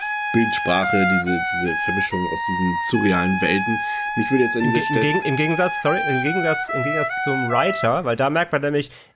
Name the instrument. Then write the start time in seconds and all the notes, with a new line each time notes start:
trumpet
0.00 G#5
0.82 F5
1.26 F#5
1.66 G#5
2.10 A#5
2.93 G#5
4.59 A5
5.22 G#5
5.84 G5
6.25 F#5
6.68 E5
7.09 F#5
7.49 E5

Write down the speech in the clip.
Bildsprache, diese, diese Vermischung aus diesen surrealen Welten. Mich würde jetzt an dieser Im, Stelle. Im, Im Gegensatz, sorry, im Gegensatz, im Gegensatz zum Writer, weil da merkt man nämlich,